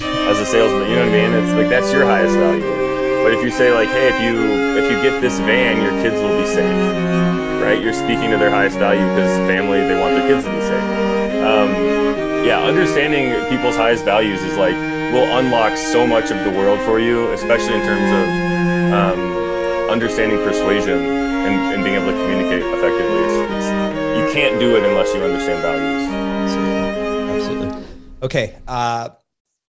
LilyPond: <<
  \new Staff \with { instrumentName = "violin" } { \time 4/4 \tempo 4 = 69 dis''4 d''2 c''4 | g''4 f''4 dis''2~ | dis''4 f''4 cis''4 f''4 | dis''2. f''4 |
g''1 | gis''2 cis''4 dis''4 | f''4. dis''8 cis''4 dis''8 cis''8 | c''4 f''4 dis''2 | }
  \new Staff \with { instrumentName = "violin" } { \time 4/4 d''8 c''4. b'4 g'4 | c''4 gis'4 ais'4 gis'4 | fis'4 f'4 ais'4 gis'4 | ais'4 gis'4 g'4 ais'4~ |
ais'2. c''4~ | c''2 ais'4 gis'4~ | gis'8 ais'8 c''4 ais'2 | gis'2 ais'4 gis'4 | }
  \new Staff \with { instrumentName = "viola" } { \time 4/4 dis'8 g'8 gis'8 d'8 g'8 f'8 dis'4~ | dis'4 cis'2 c'4~ | c'4 cis'2~ cis'8 c'8 | ais4 c'8 cis'8 dis'4. d'8 |
dis'1 | f'2. dis'4 | cis'4 c'4 f'4 dis'4~ | dis'4 cis'2 c'4 | }
  \new Staff \with { instrumentName = "cello" } { \time 4/4 c'4 f4 g4 c4 | c'4 cis'4 g4 gis8 fis8 | f8 dis8 cis4 fis4 cis'4 | g4 gis4 dis4 ais4 |
dis2 dis'8 d'8 c'8 ais8 | gis8 g8 f4 ais4 c'4 | cis'4 a4 ais8 gis8 g8 dis8 | ais4 cis'4 g4 gis4 | }
>>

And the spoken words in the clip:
as a salesman. You know what I mean? It's like that's your highest value. But if you say like, hey, if you if you get this van, your kids will be safe, right? You're speaking to their highest value because family they want their kids to be safe. Um, yeah, understanding people's highest values is like will unlock so much of the world for you, especially in terms of um, understanding persuasion and, and being able to communicate effectively. It's it's you can't do it unless you understand values. Absolutely, absolutely. Okay, uh,